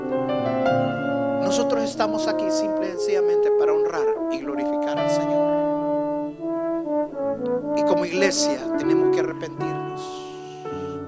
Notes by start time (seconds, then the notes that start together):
0.00 C4
0.96 C#4
1.92 D#4
2.94 G#4
3.93 A4
4.16 E4
4.43 D4
6.38 E4
6.84 D4
7.12 C#4
7.37 B3
7.60 D4
8.09 C#4
8.34 D4
8.60 E4
8.82 F#4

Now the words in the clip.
Nosotros estamos aquí simple y sencillamente para honrar y glorificar al Señor. Y como iglesia tenemos que arrepentirnos.